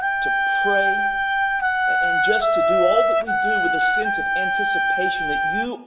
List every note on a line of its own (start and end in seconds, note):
0.00 1.61 G5
1.61 2.41 F#5
2.41 3.22 E5
3.26 4.03 F#5
4.03 5.65 G5